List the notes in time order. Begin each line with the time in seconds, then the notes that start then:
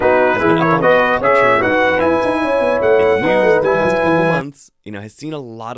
0.00 B3 D#4 F#4 B4
0.39 E3 E4 G#4
0.59 A#4 C#5
0.80 B3 F#4 B4 D#5
1.19 C#4 G#4 C#5 E5
1.58 D#4 F#4 B4 F#5
1.98 E4 G#5
2.24 D#4
2.41 C#4 C#5
2.60 B3
2.81 A3 F#5
3.21 B3 D#4 B4
3.41 A3
3.61 G3 E4 G#5
3.84 F#3
4.03 E3